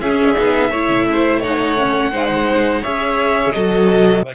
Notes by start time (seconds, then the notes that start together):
0.00 C#4 G#4 E5
0.34 B3 D#4
0.70 A3 E4 C#5
1.11 C5
1.40 D#4 C#5 F#5
1.76 C#4
2.11 G#3 D#4 C5
2.81 C#4 G#4 C#5 E5
3.51 F#3 F#4 A4 D#5